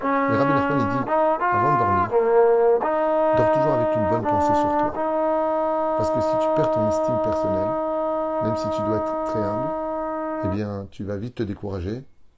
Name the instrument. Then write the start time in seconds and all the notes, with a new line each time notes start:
trombone
0.01 C#4
1.07 D#4
1.40 F4
2.10 A#3
2.82 D#4
4.22 D4
4.95 D#4